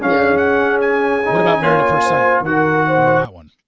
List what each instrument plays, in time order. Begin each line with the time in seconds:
0.00 trombone C#4, tuba C#4, horn G#4, trumpet F5
0.37 trumpet F#5
0.81 trumpet G#5
1.24 trombone D#4
1.60 tuba A#3, trombone F4, horn C#5
2.03 horn C5
2.40 tuba D#3, trombone F#4, trumpet F#5
2.47 horn A#4
2.87 horn C5